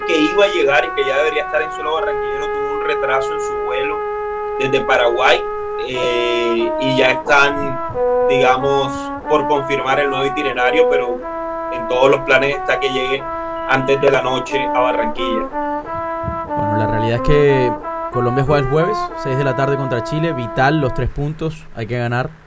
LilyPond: \new Staff \with { instrumentName = "trombone" } { \time 4/4 \tempo 4 = 91 gis'4 fis'2 gis'4~ | gis'1~ | gis'4 e'4 dis'4 e'4 | b4 cis'4 d'8 e'8 fis'4 |
b4 e'2 fis'4 | e'2 d'4 c'8 d'8 | e'4 d'4 c'8 d'8 e'8 fis'8 | g'8 f'8 e'2. | }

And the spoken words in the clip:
que iba a llegar y que ya debería estar en suelo barranquillero tuvo un retraso en su vuelo desde Paraguay eh, y ya están, digamos, por confirmar el nuevo itinerario, pero en todos los planes está que lleguen antes de la noche a Barranquilla. Bueno, la realidad es que Colombia juega el jueves, 6 de la tarde contra Chile. Vital, los tres puntos. Hay que ganar,